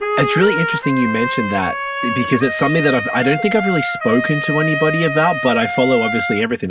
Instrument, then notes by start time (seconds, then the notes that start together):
trumpet
0.00 G#4
0.40 A#4
0.82 C5
1.60 C#5
2.40 D#5
3.20 F5
4.00 D#5
5.60 F5